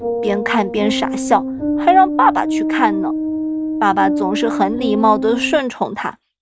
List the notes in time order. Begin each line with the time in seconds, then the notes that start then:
0.00 A#3
0.78 C4
1.59 D4
2.38 D#4
3.97 D4
4.77 C4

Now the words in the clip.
边看边傻笑，还让爸爸去看呢。爸爸总是很礼貌地顺从他，